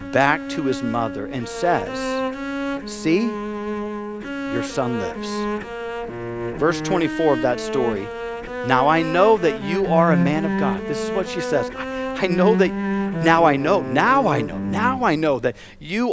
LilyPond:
\new Staff \with { instrumentName = "cello" } { \time 4/4 \tempo 4 = 128 cis'2. ais4 | c'4 cis'4 gis2~ | gis4 cis'4 ais4 gis4 | ais4 ais,4 dis4 dis'4 |
a4 ais4 b4 c'4 | a8 g8 f4 g4 a4 | b4 c'4 fis4 g4 | e8 d8 c4 d4 g,4 | }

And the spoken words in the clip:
back to his mother and says, See, your son lives. Verse 24 of that story now I know that you are a man of God. This is what she says. I, I know that now I know, now I know, now I know that you